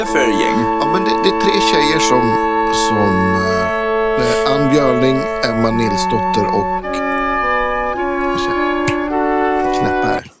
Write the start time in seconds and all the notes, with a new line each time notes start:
0.00 A3 E4 C#5 A5
3.42 A4 E5
5.68 F#3 F#4 A5
6.82 C#4 D5 G#5
7.39 B3
7.94 C#4 F4 C#5
8.53 D4
9.08 F#4 A4 F#5
9.63 B4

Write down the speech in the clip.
det för gäng? Ja, men det, det är tre tjejer som... som eh, Ann Björling, Emma Nilsdotter och... Måste jag knäppa här.